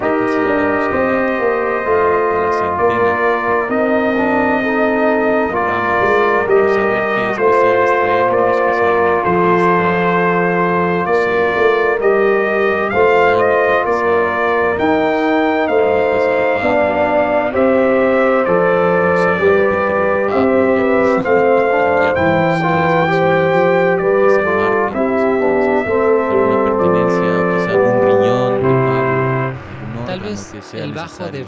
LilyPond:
<<
  \new Staff \with { instrumentName = "trumpet" } { \time 4/4 \tempo 4 = 65 dis''2. d''4 | dis''2 d''4 dis''4 | c''4 d''4 c''2 | d''4 dis''4 f''8 dis''8 d''4 |
g''4 f''2 e''4 | d''2 e''4 f''4 | g''2 d''4 e''4~ | e''4 d''2 c''4 | }
  \new Staff \with { instrumentName = "horn" } { \time 4/4 ais'4 c''2 ais'4~ | ais'4 a'4 ais'2 | c''4. ais'8 a'2 | ais'2 c''4 ais'4~ |
ais'4 c''4 d''4 c''4~ | c''4 b'4 c''8 b'8 c''4~ | c''8 b'8 c''4 b'8 a'8 g'4 | a'2 g'2 | }
  \new Staff \with { instrumentName = "trombone" } { \time 4/4 g'2 f'2 | dis'8 d'8 dis'4 f'4 g'4 | f'1~ | f'4 g'4 f'2 |
dis'2 d'4 g'4 | a'4 g'2 c'8 d'8 | e'8 f'8 g'4. f'8 e'8 d'8 | c'2 b4 e'4 | }
  \new Staff \with { instrumentName = "tuba" } { \time 4/4 dis'8 d'8 c'8 ais8 a4 ais4 | c'2 ais8 gis8 g4 | a4 ais4 f2 | ais8 a8 g4 a4 ais4 |
dis'4 a4 b4 c'4 | f4 g4 c'4 a4 | e4. f8 g4 c'8 b8 | a8 g8 f4 g4 c4 | }
>>